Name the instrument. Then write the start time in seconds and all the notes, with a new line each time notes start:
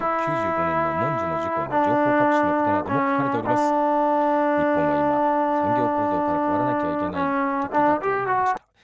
trombone
0.00 E4
1.70 D4
2.87 C#4
3.46 D4
7.13 C#4
7.72 D4
8.01 G4
8.27 F#4